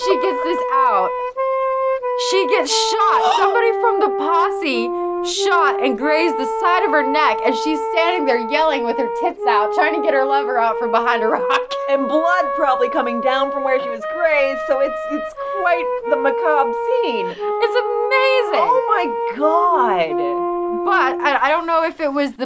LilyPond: \new Staff \with { instrumentName = "saxophone" } { \time 4/4 \tempo 4 = 90 b'2 c''4 b'4 | a'4 g'2 f'4 | g'4 a'2.~ | a'4 ais'4 gis'2 |
ais'4 b'8 cis''2~ cis''8~ | cis''4 dis''2 cis''8 b'8 | ais'2 gis'2 | ais'4 gis'8 fis'8 f'2 | }